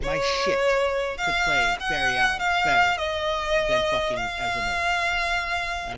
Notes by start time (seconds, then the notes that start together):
0.02 C#5
1.17 F5
1.80 F#5
2.39 F5
2.97 D#5
4.16 F5